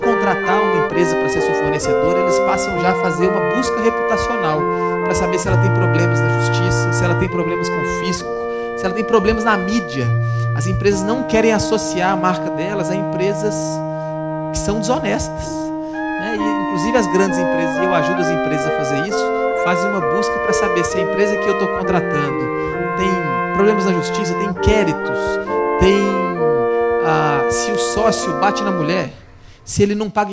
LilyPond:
<<
  \new Staff \with { instrumentName = "trumpet" } { \time 4/4 \tempo 4 = 66 d''4 dis''4 f''4. dis''8 | d''4 c''4 ais'2 | c''4 d''2. | g''1~ |
g''4. gis''8 ais''4 gis''4 | g''4 f''4 d''4 dis''4 | d''8 c''2~ c''8 ais'4 | c''4 d''2. | }
  \new Staff \with { instrumentName = "horn" } { \time 4/4 ais'8 a'8 g'4 c''4 ais'8 a'8 | ais'4 a'4 f'2 | a'4 ais'2.~ | ais'1~ |
ais'2. c''8 d''8 | dis''4 c''4 ais'2~ | ais'2 a'4 g'4 | f'1 | }
  \new Staff \with { instrumentName = "trombone" } { \time 4/4 g'8 f'8 dis'8 d'8 c'4 f'4~ | f'4. dis'8 d'2 | f'1 | dis'1~ |
dis'2 f'4 dis'8 f'8 | g'4 c'8 f'4. dis'8 f'8 | g'4 f'2 d'8 dis'8 | d'8 c'8 ais2 c'4 | }
  \new Staff \with { instrumentName = "tuba" } { \time 4/4 g4 c'8 ais8 a8 g8 f4 | ais4 f4 ais,2 | f4 ais2 ais,4 | dis1~ |
dis4 dis'4 d'4 c'4~ | c'8 ais8 a4 ais8 a8 g4 | f8 dis8 f2 g4 | a4 ais2. | }
>>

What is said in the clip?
contratar uma empresa para ser sua fornecedora, eles passam já a fazer uma busca reputacional para saber se ela tem problemas na justiça, se ela tem problemas com o fisco, se ela tem problemas na mídia. As empresas não querem associar a marca delas a empresas que são desonestas. Né? E, inclusive as grandes empresas, e eu ajudo as empresas a fazer isso, fazem uma busca para saber se a empresa que eu estou contratando tem problemas na justiça, tem inquéritos, tem ah, se o sócio bate na mulher, se ele não paga